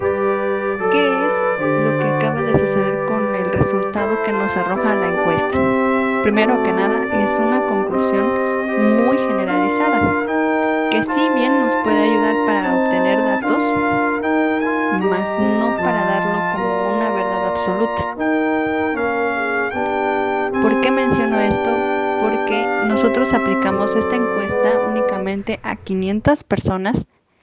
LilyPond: <<
  \new Staff \with { instrumentName = "trumpet" } { \time 4/4 \tempo 4 = 76 d''1~ | d''4 c''4 d''4 e''4 | d''2 dis''2 | f''4 g''4 a''4 ais''4 |
a''4 f''4 g''8 gis''8 ais''4 | a''4 ais''2 g''4 | f''4 g''4 gis''4 g''4~ | g''8 f''8 e''4 d''2 | }
  \new Staff \with { instrumentName = "horn" } { \time 4/4 b'4 a'8 b'8 c''4 b'4~ | b'4 a'4 g'2 | fis'4 g'2 c''4 | ais'2 c''4 ais'4 |
c''4 ais'2 dis''4~ | dis''4 d''2 ais'4~ | ais'8 gis'8 g'2.~ | g'2 a'4 b'4 | }
  \new Staff \with { instrumentName = "trombone" } { \time 4/4 g'4 a'4 g'8 fis'8 g'4~ | g'4 e'8 f'8 e'8 d'8 c'4 | a4 d'4 c'4 g'4 | f'4 dis'4 f'2 |
dis'4 f'4 dis'8 f'8 g'4 | f'2. dis'4 | cis'4 d'4 c'4 d'4~ | d'4 c'2 b4 | }
  \new Staff \with { instrumentName = "tuba" } { \time 4/4 g4 fis4 d4 g4~ | g4 a4 b4 c'4~ | c'4 b4 c'2 | d'4 dis'2 d'4 |
c'4 d'4 dis'4 g8 c'8 | f4 ais2 dis'4 | ais4 b4 c'4 b4~ | b4 c'4 fis4 gis4 | }
>>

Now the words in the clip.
¿Qué es lo que acaba de suceder con el resultado que nos arroja la encuesta? Primero que nada, es una conclusión muy generalizada, que si bien nos puede ayudar para obtener datos, mas no para darlo como una verdad absoluta. ¿Por qué menciono esto? Porque nosotros aplicamos esta encuesta únicamente a 500 personas